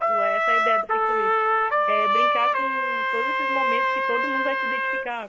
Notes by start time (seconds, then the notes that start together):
0.00 E5
0.88 A4
1.70 D5
2.54 C5